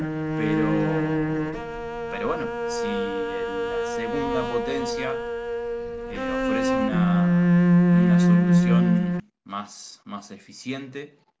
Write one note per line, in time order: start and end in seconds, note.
0.00 1.53 D#3
1.53 6.15 A#3
6.16 6.91 C4
6.91 9.20 F3